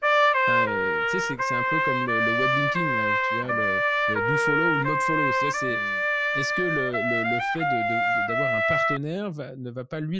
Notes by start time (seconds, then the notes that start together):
0.02 D5
0.34 C5
0.66 A#4
1.38 C5
2.07 D5
2.75 C5
3.48 D5
4.15 A#4
4.84 C5
5.53 D5
6.92 E5
7.24 F5
7.39 G5
7.59 F5
8.28 E5